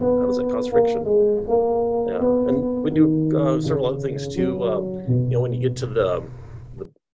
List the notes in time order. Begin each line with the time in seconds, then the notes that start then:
0.00 B3
0.72 A#3
1.04 G#3
1.47 A#3
2.20 B3
2.91 D#3
3.65 C#3
4.35 F#3
5.07 B2